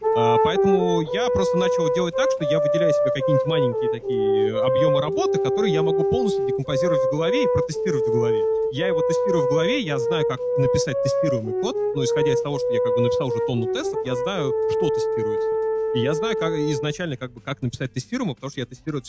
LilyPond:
\new Staff \with { instrumentName = "horn" } { \time 4/4 \tempo 4 = 113 a'4 g'8 a'8 b'2 | c''8 d''4. c''8 b'8 a'8 g'8~ | g'8 c''4 g'2~ g'8~ | g'8 c''4 b'4 a'4.~ |
a'8 b'2 ais'4 b'8~ | b'8 cis''4 fis'8 gis'8 ais'4 b'8~ | b'4 ais'8 fis'8 g'16 a'16 b'8 a'4~ | a'1 | }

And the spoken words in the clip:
А, поэтому я просто начал делать так, что я выделяю себе какие-нибудь маленькие такие э, объемы работы, которые я могу полностью декомпозировать в голове и протестировать в голове. Я его тестирую в голове, я знаю, как написать тестируемый код, но исходя из того, что я как бы написал уже тонну тестов, я знаю, что тестируется. И я знаю как, изначально, как бы, как написать тестируемый, потому что я тестирую это